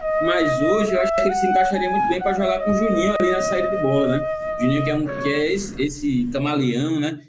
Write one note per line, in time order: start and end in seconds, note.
0.00 0.86 D#5
0.86 1.28 E5
1.28 1.71 F#5
1.72 2.15 G#5
2.19 2.37 F#5
2.37 2.58 E5
2.58 5.04 D#5
5.04 5.47 C#5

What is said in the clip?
mas hoje eu acho que ele se encaixaria muito bem para jogar com o Juninho ali na saída de bola, né? Juninho que é, um, que é esse, esse camaleão, né?